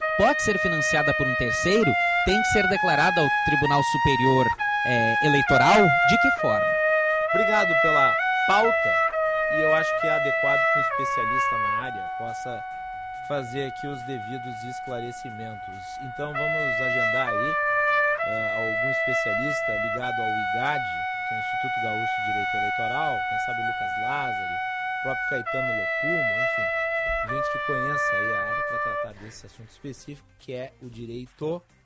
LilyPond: \new Staff \with { instrumentName = "trumpet" } { \time 4/4 \tempo 4 = 66 dis''2 f''8 fis''8 gis''4 | ais''4 gis''4 f''4 dis''4 | e''4 fis''8 e''8 dis''4 e''4 | cis''4 fis''2.~ |
fis''2 e''4 d''4 | e''2 fis''2~ | fis''1 | e''2 d''2 | }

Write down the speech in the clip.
Pode ser financiada por um terceiro? Tem que ser declarada ao Tribunal Superior é, Eleitoral? De que forma? Obrigado pela pauta. E eu acho que é adequado que um especialista na área possa fazer aqui os devidos esclarecimentos. Então vamos agendar aí uh, algum especialista ligado ao IGAD, que é o Instituto Gaúcho de Direito Eleitoral, quem sabe o Lucas Lázari, próprio Caetano Lopumo, enfim, gente que conheça aí a área para tratar desse assunto específico, que é o direito